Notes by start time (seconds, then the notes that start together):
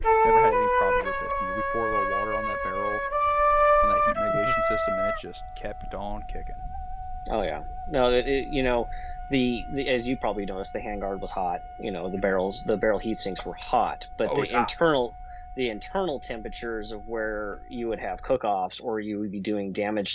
0.04 A4
0.51 B4
1.04 C#5
3.10 D5
4.14 E5
5.18 F#5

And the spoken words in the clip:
never had any problems with it. You know, we pour a little water on that barrel, on that heat mitigation mm-hmm. system, and it just kept on kicking. Oh yeah, no, it, it, you know, the, the as you probably noticed, the handguard was hot. You know, the barrels, the barrel heat sinks were hot, but Oh, the hot. internal, the internal temperatures of where you would have cook-offs or you would be doing damage